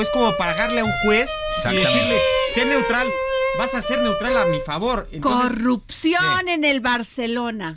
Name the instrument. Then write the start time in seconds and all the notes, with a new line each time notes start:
violin
0.00 D5
0.43 D#5
0.83 F5
1.25 D#5
1.70 D5
2.07 C5
2.53 A#4
2.96 C5
3.82 D5
4.25 C5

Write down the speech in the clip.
Es como pagarle a un juez y decirle, sé neutral. Vas a ser neutral a mi favor. Entonces, Corrupción en el Barcelona.